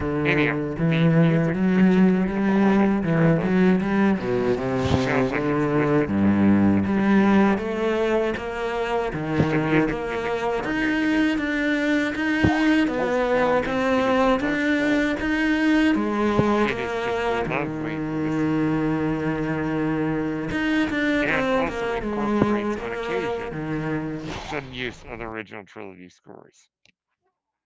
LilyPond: \new Staff \with { instrumentName = "cello" } { \time 4/4 \tempo 4 = 79 d4 e4 fis4 g4 | e8 fis8 g8 b,8 c4 d4 | g,4 g4 a4 ais4 | dis4 ais4 dis'4 d'4 |
dis'4 b4 c'4 d'4 | dis'4 gis4 ais4 dis4~ | dis2. dis'8 d'8 | c'8 ais8 gis4 ais4 dis4 | }